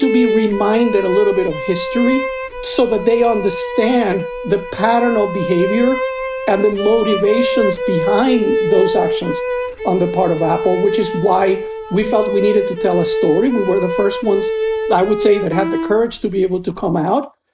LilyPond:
\new Staff \with { instrumentName = "violin" } { \time 4/4 \tempo 4 = 120 a'4 b'2 c''4~ | c''4 b'2.~ | b'4. c''2~ c''8~ | c''4. d''4 c''4 b'8~ |
b'8 a'2 b'4 a'8~ | a'1 | b'4. a'4. b'4~ | b'8 a'4. gis'4 e'4 | }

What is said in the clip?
to be reminded a little bit of history so that they understand the pattern of behavior and the motivations behind those actions on the part of Apple, which is why we felt we needed to tell a story. We were the first ones, I would say, that had the courage to be able to come out.